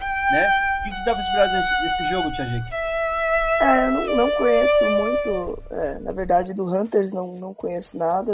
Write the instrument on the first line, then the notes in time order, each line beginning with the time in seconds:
violin
0.00 G5
0.90 F#5
2.70 E5
4.07 D5